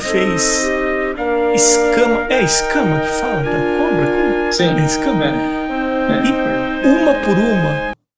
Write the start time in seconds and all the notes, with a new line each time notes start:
0.00 C4 D#4 A4 D#5
0.61 G4
1.15 A#3 D4 A#4 F5
2.27 D#4 G5
3.43 D4 F4 G#5
4.55 D#4 G5
5.68 C4 C5
6.80 G#3 G#5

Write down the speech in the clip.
fez escama, é escama que fala da cobra, como? Sim. É escama. É, é, e uma por uma